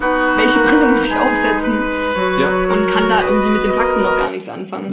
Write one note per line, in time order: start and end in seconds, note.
0.00 0.52 B3
0.00 2.14 D#4
0.00 1.06 F#4
0.00 2.14 B4
0.54 1.07 A#3
1.08 2.15 G#3
1.08 1.62 G#4
1.62 2.67 B4
2.14 3.22 F#3
2.14 4.28 F#4
2.14 3.20 C#5
2.67 3.19 A#4
3.19 4.28 B3
3.19 3.73 B4
3.19 4.27 D#5
3.75 4.28 A#4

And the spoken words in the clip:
welche Brille muss ich aufsetzen. Ja. Und kann da irgendwie mit den Fakten noch gar nichts anfangen.